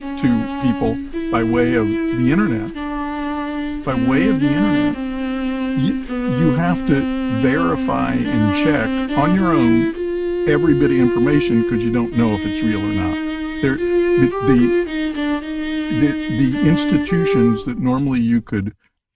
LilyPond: \new Staff \with { instrumentName = "viola" } { \time 4/4 \tempo 4 = 109 cis'2 e'2~ | e'4 d'2 c'4 | d'4 c'2 b4 | c'2. d'4 |
c'8 d'8 e'4 f'2~ | f'2 dis'2~ | dis'4 f'4 g'8 f'8 dis'8 d'8 | dis'2 d'4 g'4 | }